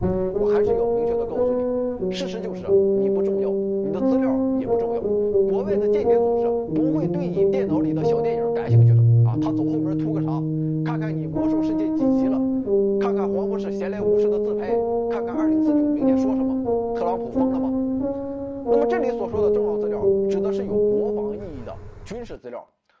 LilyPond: \new Staff \with { instrumentName = "tuba" } { \time 4/4 \tempo 4 = 90 fis8 gis8 ais4 b4 fis4 | g2 c'4 ais8 gis8 | g8 gis8 ais4 dis8 f8 g8 dis8 | ais4 ais,4 dis2~ |
dis4 dis'4 c'4 g4~ | g4 gis4 ais4 dis'8 d'8 | c'4 ais4 c'4 cis'4 | ais4 gis4 g4 gis4 | }